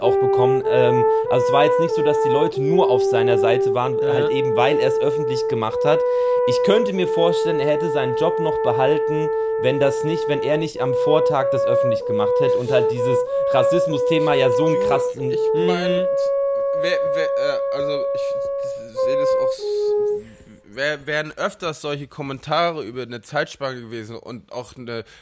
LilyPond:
\new Staff \with { instrumentName = "horn" } { \time 4/4 \tempo 4 = 95 g'4 a'4 b'4 a'4 | g'2 a'2~ | a'4 b'2 a'4~ | a'1~ |
a'4 b'4 cis''4 b'4 | a'8 b'8 cis''4 b'2 | a'4 cis''2.~ | cis''2 c''4 gis'4 | }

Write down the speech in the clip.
auch bekommen, ähm, also es war jetzt nicht so, dass die Leute nur auf seiner Seite waren, Ja. halt eben, weil er es öffentlich gemacht hat. Ich könnte mir vorstellen, er hätte seinen Job noch behalten, wenn das nicht, wenn er nicht am Vortag das öffentlich gemacht hätte und halt dieses Rassismus-Thema ja so ein krassen, Ich meine, wer, wer, äh, also ich sehe das auch, wär, wären öfters solche Kommentare über eine Zeitspanne gewesen und auch eine